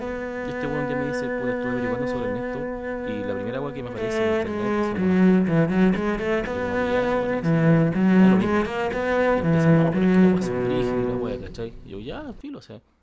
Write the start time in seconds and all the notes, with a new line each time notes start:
0.00 B3
3.96 A3
4.46 G#3
4.97 F#3
5.47 E3
5.68 F#3
5.95 G#3
6.19 A3
6.46 B3
7.42 E3
7.94 F#3
8.41 G#3
8.65 A#3
8.93 B3
9.42 E3
9.93 F#3
10.41 B2